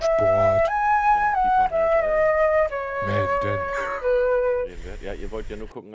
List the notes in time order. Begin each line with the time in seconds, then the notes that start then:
0.00 E5
0.67 G#5
1.34 F#5
1.70 E5
2.01 D#5
2.70 C#5
4.01 B4